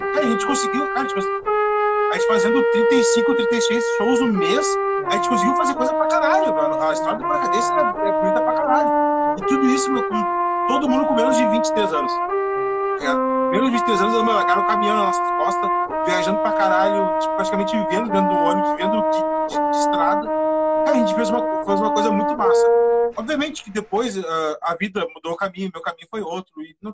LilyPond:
\new Staff \with { instrumentName = "trombone" } { \time 4/4 \tempo 4 = 83 g'2 gis'4 ais'4~ | ais'2 g'4 f'4 | dis'2 f'4 dis'4 | d'4 g'4 f'4 dis'4~ |
dis'8 f'8 g'4 c'4 f'4~ | f'2 dis'2~ | dis'4 d'4 dis'4 d'4 | dis'2 d'4 ais4 | }